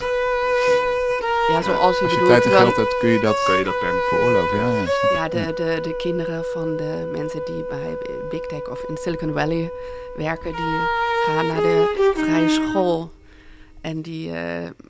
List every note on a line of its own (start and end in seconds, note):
0.00 1.20 B4
1.20 1.61 A#4
1.62 3.24 B4
3.24 3.64 C#5
3.66 4.85 B4
4.85 5.26 C#5
5.26 10.53 B4
10.53 11.54 A#4
11.55 11.96 G#4
11.96 12.16 G4
12.16 12.97 D#4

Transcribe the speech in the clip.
Ja. Ja, zoals je Als je bedoelt... tijd en geld hebt, kun je dat Kun je dat permitteren? veroorloven. Ja, ja, snap. Ja, de, de, de kinderen van de mensen die bij Big Tech of in Silicon Valley werken, die gaan naar de vrije school en die uh,